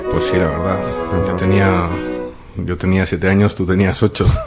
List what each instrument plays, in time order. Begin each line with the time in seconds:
0.00 bassoon B3, viola F#4, flute D#5
0.07 horn D#4
0.23 bassoon A#3, horn C#4
0.48 bassoon G#3, horn B3, viola G#4
0.74 bassoon F#3
0.96 bassoon E3, flute C#5
1.39 bassoon F#3, horn A#3, viola F#4
1.62 viola E4
1.85 bassoon B2, horn F#3, viola D#4, flute B4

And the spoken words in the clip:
Pues sí, la verdad. Yo tenía yo tenía siete años, tú tenías ocho.